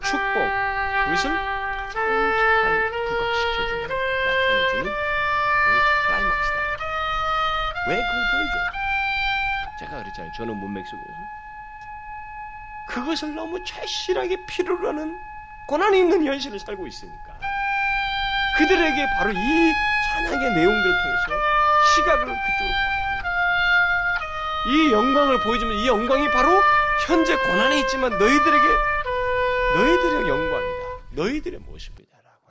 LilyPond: \new Staff \with { instrumentName = "oboe" } { \time 4/4 \tempo 4 = 62 g'2 a'4 ais'4 | c''4 d''2 dis''4 | f''4 g''4 gis''2~ | gis''1~ |
gis''2 g''2 | gis''4 f''4 d''4 g''4 | f''4 dis''2 d''4 | c''4 d''4 b'2 | }